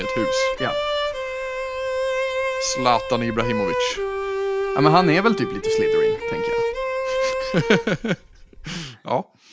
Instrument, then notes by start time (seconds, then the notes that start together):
violin
0.00 C5
0.58 D5
1.12 C5
3.38 B4
3.95 G4
5.62 A4
6.19 A#4
6.73 C5
7.58 A#4